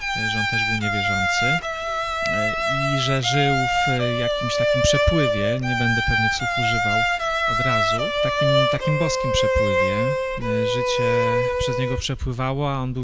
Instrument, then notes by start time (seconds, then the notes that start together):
violin
0.00 G5
0.80 F5
1.62 E5
3.23 F5
3.99 D5
5.62 G5
6.39 F5
7.19 E5
7.98 D5
8.80 C5
10.41 B4